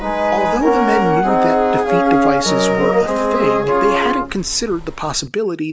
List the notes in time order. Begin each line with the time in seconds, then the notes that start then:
0.00 G#3 D#4 B4 G#5
0.61 A#3 C#4 A#4 F#5
1.23 C4 D#4 G#4
1.84 C#4 F5
2.43 F#3 A#4 D#5
2.76 C4
2.89 A#3
3.05 G#3 C4 G#4
3.64 C#3 F4 C#5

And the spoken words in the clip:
Although the men knew that defeat devices were a thing, they hadn't considered the possibility